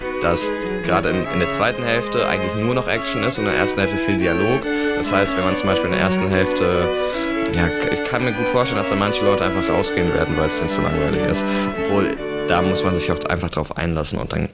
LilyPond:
<<
  \new Staff \with { instrumentName = "violin" } { \time 4/4 \tempo 4 = 143 b'2 cis''8 dis''8 e''4 | dis''2. e''4 | fis''4 gis''4 g''4 fis''4 | e''4 d''4 cis''4 b'4 |
d''4 e''4 fis''4. g''8~ | g''8 fis''8 e''8 d''4 e''4 fis''8~ | fis''4. e''4 d''8 e''4~ | e''4 d''2. | }
  \new Staff \with { instrumentName = "violin" } { \time 4/4 fis'4 gis'4. c''8 cis''4 | c''2. cis''4 | b'2 cis''4 a'4 | b'8 cis''4 b'4 ais'8 fis'4 |
b'4. a'2 b'8~ | b'8 cis''4 b'4. a'4~ | a'8 b'4. a'4 b'4 | a'8 e'8 fis'2. | }
  \new Staff \with { instrumentName = "viola" } { \time 4/4 dis'2 e'8 fis'8 gis'4~ | gis'1 | fis'4 e'2 d'4~ | d'8 cis'8 d'8 e'8 fis'4 d'4 |
fis'4 e'4 d'2~ | d'8 cis'4 fis'4 e'4 d'8~ | d'2 cis'8 d'4. | cis'4 a2. | }
  \new Staff \with { instrumentName = "cello" } { \time 4/4 b8 ais8 gis8 fis8 e8 dis8 cis4 | gis2. cis'4 | dis'4 e'4 a4 d'4 | gis8 ais8 b4 fis4 b4~ |
b4 cis'4 d'4. b8~ | b8 ais4 b4 cis'4 d'8 | cis'8 b8 a8 g8 a8 fis8 g4 | a4 d2. | }
>>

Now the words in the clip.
dass gerade in, in der zweiten Hälfte eigentlich nur noch Action ist und in der ersten Hälfte viel Dialog. Das heißt, wenn man zum Beispiel in der ersten Hälfte, ja, ich kann mir gut vorstellen, dass da manche Leute einfach rausgehen werden, weil es denen zu langweilig ist. Obwohl, da muss man sich auch einfach drauf einlassen und dann